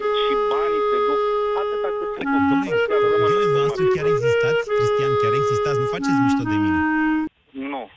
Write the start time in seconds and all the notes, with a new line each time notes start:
0.00 G#4
2.21 C#4
2.67 A#4
2.88 G#4
3.74 F#4
3.98 G#4
4.20 A#4
4.66 G#4
5.98 C#4
6.41 D#4